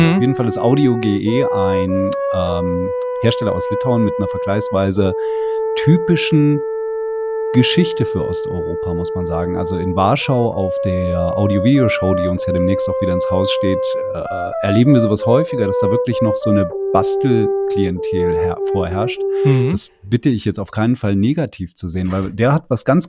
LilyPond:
\new Staff \with { instrumentName = "horn" } { \time 4/4 \tempo 4 = 97 fis'2 b'4 cis''4 | b'1 | a'1~ | a'1~ |
a'8 b'8 cis''2 d''4 | c''2. f''8 e''8 | d''8 c''8 b'4 c''8 d''8 g'4~ | g'4 a'4 g'8 fis'8 g'4 | }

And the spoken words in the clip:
Mhm. Auf jeden Fall ist Audio GE ein ähm, Hersteller aus Litauen mit einer vergleichsweise typischen Geschichte für Osteuropa, muss man sagen. Also in Warschau auf der Audio-Video-Show, die uns ja demnächst auch wieder ins Haus steht, äh, erleben wir sowas häufiger, dass da wirklich noch so eine Bastelklientel vorherrscht. Mhm. Das bitte ich jetzt auf keinen Fall negativ zu sehen, weil der hat was ganz